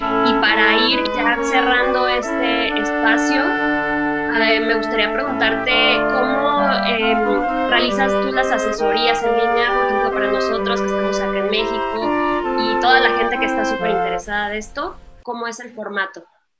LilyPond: <<
  \new Staff \with { instrumentName = "flute" } { \time 4/4 \tempo 4 = 135 a'4 cis''4 b'4 cis''4 | d''4 e''4 fis''2~ | fis''4.~ fis''16 e''2~ e''16~ | e''8. d''2 e''4 f''16~ |
f''4~ f''16 dis''8 d''4 dis''4 g''16~ | g''8. f''4 g''4 dis''4 d''16~ | d''2 ais''2 | a''4 g''2 f''4 | }
  \new Staff \with { instrumentName = "oboe" } { \time 4/4 e'4 a'4 b'4 cis''4 | b'4 a'2.~ | a'1~ | a'16 g'8 f'2 g'4 f'16~ |
f'8. c''4 b'4 c''4 dis''16~ | dis''8. d''2 c''4 b'16~ | b'2 c''4 d''4 | a'4 d''4 c''2 | }
  \new Staff \with { instrumentName = "clarinet" } { \time 4/4 cis'4 e'4. d'8 cis'4 | fis'4 e'4 d'2~ | d'2.~ d'8. cis'16~ | cis'8. a2 ais4 c'16~ |
c'16 d'8 dis'8 f'8 g'4. gis'8 ais'16~ | ais'4~ ais'16 gis'8 g'2~ g'16~ | g'2. f'4~ | f'2 e'4 a'4 | }
  \new Staff \with { instrumentName = "bassoon" } { \time 4/4 a,4 a4 gis4 ais4 | b4 cis'4 d'2 | d4.~ d16 a2 a,16~ | a,8. d2 g4 a16~ |
a16 b8 c'4 g4 c'4 dis16~ | dis8. ais4 b4 c'4 g16~ | g2 e'4 d'4 | c'4 ais4 c'4 f4 | }
>>